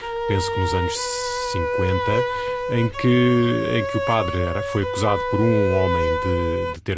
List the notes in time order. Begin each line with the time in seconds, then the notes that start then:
0.00 A#4
0.96 B4
2.93 C#5
4.82 B4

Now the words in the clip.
penso que nos anos 50, em que, em que o padre era, foi acusado por um homem de, de ter